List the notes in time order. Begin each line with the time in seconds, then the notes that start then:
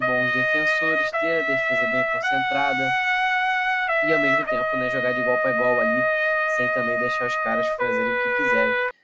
0.01 D#5
1.13 E5
2.22 F#5
3.88 E5
4.46 D#5
7.78 B4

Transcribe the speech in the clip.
bons defensores, ter a defesa bem concentrada e ao mesmo tempo né, jogar de igual para igual ali, sem também deixar os caras fazerem o que quiserem